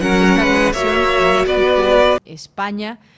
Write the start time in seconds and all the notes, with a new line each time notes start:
0.00 F#3 C#4 A#4 F#5
0.38 G#3 B4
0.73 A#3 F#4 C#5 E5
1.45 B3 B4 D5